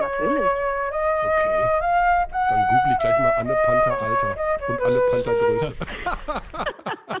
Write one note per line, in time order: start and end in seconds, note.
0.00 0.90 C#5
0.90 1.80 D#5
1.80 2.26 F5
2.31 2.98 F#5
2.98 3.43 E5
3.44 3.89 D#5
3.89 4.35 C#5
4.35 4.58 D#5
4.60 4.78 C#5
4.78 5.24 B4
5.25 5.70 A#4